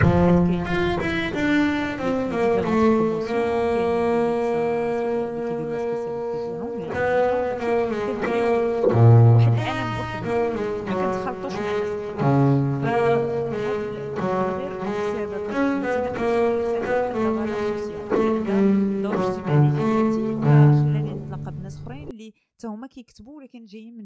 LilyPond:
\new Staff \with { instrumentName = "double bass" } { \time 4/4 \tempo 4 = 91 f4 f'8 e'8 d'4 c'8 ais8 | a4 ais2.~ | ais2~ ais8 b4 ais8 | gis8 ais4 ais,4 dis'4 ais8 |
gis8 fis4 gis4 cis4 ais8~ | ais8 gis4 fis4 gis4 cis'8 | b8 ais4 b8 a8 gis4 a8 | g4 fis8 d8 a4 d4 | }